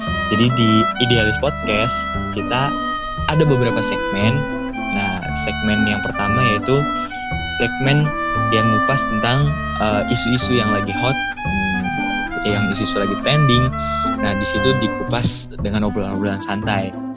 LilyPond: \new Staff \with { instrumentName = "oboe" } { \time 4/4 \tempo 4 = 127 dis''4 e''4 fis''4 e''4~ | e''4 dis''2 b'4~ | b'2 g''4 fis''4~ | fis''4 d''4 e''4 fis''4~ |
fis''4 d''2. | dis''4 f''4 d''4 g''4 | gis''4 g''4 f''4 dis''4 | d''4 e''4 c''2 | }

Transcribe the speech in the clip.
jadi di Idealis Podcast, kita ada beberapa segmen. Nah, segmen yang pertama yaitu segmen yang ngupas tentang uh, isu-isu yang lagi hot, hmm, yang isu-isu lagi trending. Nah, di situ dikupas dengan obrolan-obrolan santai.